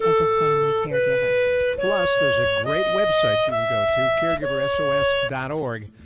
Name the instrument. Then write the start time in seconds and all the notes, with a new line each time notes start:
clarinet
0.00 A4
0.90 B4
1.77 C#5
2.65 D#5
3.50 E5
4.41 C#5